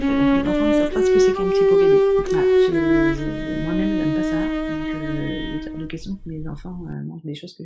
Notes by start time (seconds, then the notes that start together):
0.00 C#4
0.44 D4
0.92 F#4
1.34 G4
2.26 F#4
2.71 E4
3.17 D#4